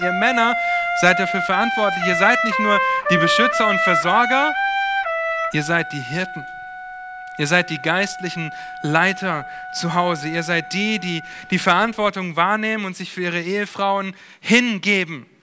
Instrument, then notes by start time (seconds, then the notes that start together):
trumpet
0.00 F5
1.51 G5
2.01 E5
2.51 C5
3.04 D5
3.52 E5
4.04 F#5
4.54 G5
5.04 E5
5.51 F#5